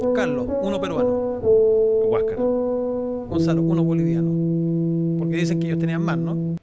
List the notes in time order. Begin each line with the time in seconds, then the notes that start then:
0.00 B3
0.47 C#4
0.95 B3
1.42 A3
2.36 B3
3.31 E3